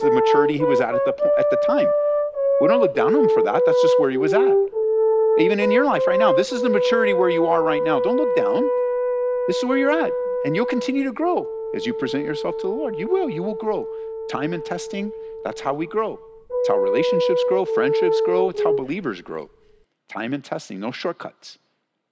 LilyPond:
\new Staff \with { instrumentName = "horn" } { \time 4/4 \tempo 4 = 102 a'4 b'8 cis''8 d''2 | cis''4 a'4 b'4 g'4 | a'4. b'8 c''4 b'4~ | b'1~ |
b'2. a'4~ | a'1~ | a'1 | b'2 a'4. gis'8 | }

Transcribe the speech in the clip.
the maturity he was at at the, at the time. We don't look down on him for that. That's just where he was at. Even in your life right now, this is the maturity where you are right now. Don't look down. This is where you're at. And you'll continue to grow as you present yourself to the Lord. You will. You will grow. Time and testing, that's how we grow. It's how relationships grow, friendships grow, it's how believers grow. Time and testing, no shortcuts.